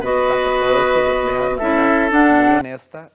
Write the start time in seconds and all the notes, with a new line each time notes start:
0.00 B3 F#4 B4 D#5
1.56 C#4 E4 A4 E5
2.10 D4 F#5